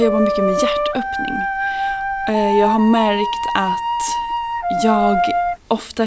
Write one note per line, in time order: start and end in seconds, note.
0.00 0.92 D5
0.92 2.30 G5
2.32 2.77 A5
2.77 4.62 A#5
4.62 5.54 F5